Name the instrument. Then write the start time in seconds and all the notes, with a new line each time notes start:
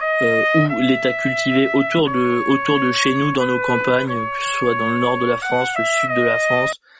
trumpet
0.00 D#5
0.69 E5
2.05 C#5
3.38 B4
4.07 C#5
5.41 F#5
5.75 E5
6.08 D#5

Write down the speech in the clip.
euh, ou l'état cultivé autour de autour de chez nous dans nos campagnes, que ce soit dans le nord de la France, le sud de la France,